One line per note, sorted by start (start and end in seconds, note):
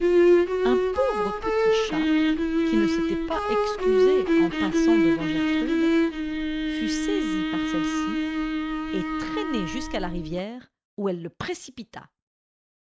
0.00 0.47 F4
0.47 0.94 F#4
0.94 1.41 G#4
1.42 1.89 A4
1.89 2.36 D#4
2.36 3.30 E4
3.31 3.78 G#4
3.79 4.26 F#4
4.26 4.50 E4
4.51 4.71 D#4
4.71 5.18 E4
5.19 5.66 D#4
5.67 6.11 E4
6.11 10.36 D#4